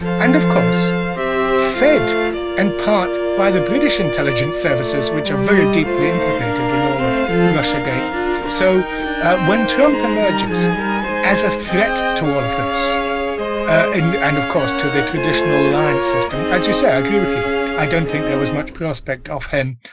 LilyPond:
<<
  \new Staff \with { instrumentName = "violin" } { \time 4/4 \tempo 4 = 103 f''2 e''4 f''4 | d''1~ | d''4. dis''8 f''2~ | f''2. g''4~ |
g''4 ais''4 gis''2 | g''4 f''2 dis''4 | f''4 fis''4 gis''4 cis''4 | dis''4 f''2 dis''4 | }
  \new Staff \with { instrumentName = "violin" } { \time 4/4 c''1 | ais'1~ | ais'2 c''4 ais'4 | c''8 a'8 ais'2. |
c''4. ais'8 gis'8 ais'8 c''4 | dis''4 cis''2 c''4 | cis''2 c''4 ais'4 | gis'1 | }
  \new Staff \with { instrumentName = "viola" } { \time 4/4 a'2 g'4 f'4~ | f'1~ | f'4 g'4 f'8 dis'8 d'4 | c'8 f'8 d'8 dis'8 f'8 d'8 dis'4~ |
dis'1 | gis'1~ | gis'4 cis'8 dis'8 f'2 | dis'4 cis'2 dis'4 | }
  \new Staff \with { instrumentName = "cello" } { \time 4/4 f2 c'4 a4 | ais1 | a4 g4 a4 ais4 | a8 f8 ais8 c'8 d'8 ais8 dis'8 d'8 |
c'8 ais8 gis8 g8 f8 g8 gis4 | c'4 cis'2 gis4 | cis'4 ais4 a4 ais4 | c'4 cis'2 c'4 | }
>>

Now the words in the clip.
And of course, fed and part by the British intelligence services, which are very deeply implicated in all of Russiagate. So uh, when Trump emerges as a threat to all of this, uh, and, and of course to the traditional alliance system. As you say, I agree with you. I don't think there was much prospect of him